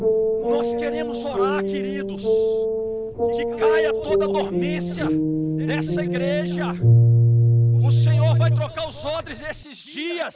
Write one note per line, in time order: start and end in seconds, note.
0.00 0.43 A3
0.43 1.33 A#3
1.33 2.23 G3
2.23 3.14 A3
3.18 3.58 A#3
3.58 4.03 A3
4.08 4.50 G3
4.50 4.96 F3
4.99 5.87 D#3
5.87 6.78 F3
6.81 8.63 A#2